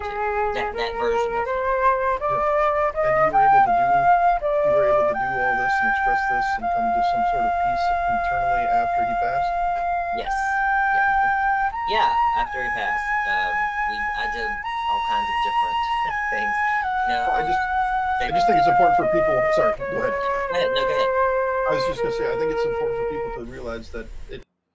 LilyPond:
\new Staff \with { instrumentName = "flute" } { \time 4/4 \tempo 4 = 82 gis'4 ais'4 c''4 d''4 | dis''8 g''8 f''4 d''4 g''4~ | g''4 f''2.~ | f''2 g''2 |
ais''4 gis''2. | ais''2 gis''4 fis''4~ | fis''4 f''4 dis''4 cis''4 | c''2 ais'2 | }